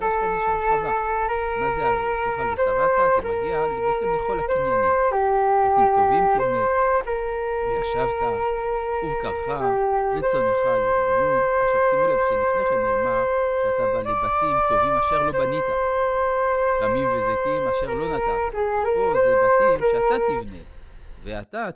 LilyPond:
\new Staff \with { instrumentName = "flute" } { \time 4/4 \tempo 4 = 94 a'2 ais'2 | c''4 ais'2 c''4 | g'2 c''4 ais'4~ | ais'2. g'4 |
c''1~ | c''2 d''2 | c''1 | ais'4 gis'8 ais'8 c''4 ais'4 | }